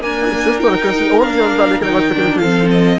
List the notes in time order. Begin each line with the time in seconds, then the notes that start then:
0.00 A#3 D4 A#4 G#5
0.59 D#4 G5
1.21 A#3 D4 F5
1.81 D#3 D#4 G5
2.12 D4
2.37 F3 C4 A4 F5
2.70 D#5